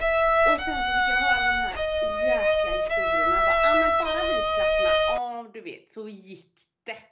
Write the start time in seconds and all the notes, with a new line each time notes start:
0.00 E5
0.58 F#5
1.76 D#5
2.89 E5
4.04 D#5